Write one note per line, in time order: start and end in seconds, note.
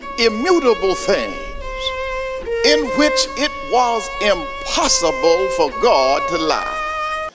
0.01 1.61 C#5
1.61 2.42 C5
2.45 2.85 A#4
2.85 3.26 C5
3.27 4.88 C#5
4.88 5.69 C5
5.71 6.51 C#5
6.51 7.29 D#5